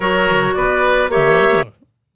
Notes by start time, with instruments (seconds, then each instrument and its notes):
0.00 bassoon F#3, clarinet F#4, oboe A#4, flute C#5
0.54 bassoon B3, oboe B4, flute D5
1.08 bassoon A#3, clarinet G4, oboe C#5, flute E5